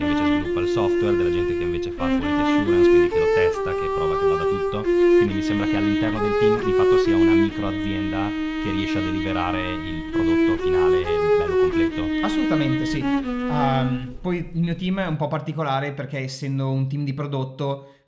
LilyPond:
\new Staff \with { instrumentName = "viola" } { \time 4/4 \tempo 4 = 136 d'4 f'2.~ | f'8 c'8 d'4 f'4 a'4 | g'2. f'4 | dis'2 gis'4 fis'4 |
e'4 dis'2.~ | dis'2. e'4 | fis'4 gis'4 fis'8 e'8 dis'4~ | dis'4. cis'8 b2 | }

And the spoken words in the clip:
invece sviluppa il software, della gente che invece fa quality assurance, quindi che lo testa, che prova che vada tutto. Quindi mi sembra che all'interno del team di fatto sia una micro azienda che riesce a deliverare il prodotto finale bello completo. Assolutamente sì. Um, poi il mio team è un po' particolare perché essendo un team di prodotto